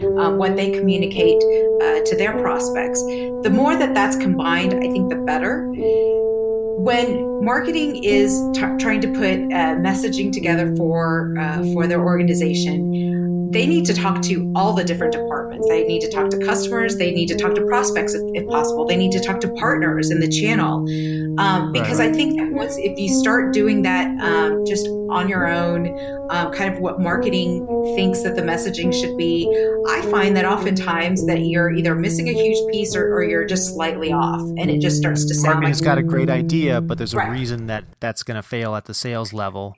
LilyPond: \new Staff \with { instrumentName = "tuba" } { \time 4/4 \tempo 4 = 52 g4 a4 b4 c'4 | b4 a4 b4 c'4~ | c'4 e4 f2~ | f4 ais8 a8 g4 gis4 |
ais4 dis2 dis'8 cis'8 | c'4 gis4 cis'4. b8 | ais4 b8 a8 gis8 fis8 e4 | a8 gis8 fis8 e8 d4 e4 | }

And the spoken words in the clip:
uh, what they communicate uh, to their prospects. The more that that's combined, I think the better when marketing is t- trying to put uh, messaging together for uh, for their organization they need to talk to all the different departments. They need to talk to customers. They need to talk to prospects if, if possible. They need to talk to partners in the channel. Um, because right, right. i think that once if you start doing that um, just on your own um, kind of what marketing thinks that the messaging should be i find that oftentimes that you're either missing a huge piece or, or you're just slightly off and it just starts to sound marketing's like, got a great idea but there's a right. reason that that's going to fail at the sales level.